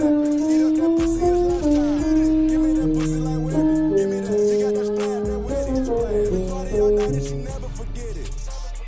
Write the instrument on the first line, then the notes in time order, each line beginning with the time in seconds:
tuba
0.00 D4
0.39 D#4
0.79 E4
1.21 F4
1.61 D4
2.00 D#4
2.80 D#3
3.53 D#4
3.89 G3
4.26 G#3
5.48 C#4
5.67 C4
5.88 A#3
6.07 G#3
6.30 F#3
6.71 G#3
7.08 C#3